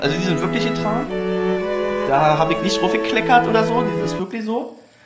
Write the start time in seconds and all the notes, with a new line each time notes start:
0.00 E3 B3 G#4 E5
1.05 F#3 F#4 A4 D5
1.59 G#3 B4
2.11 A3 E4 C#5
2.67 A4
3.18 E3 B4
3.73 G#4
3.97 D4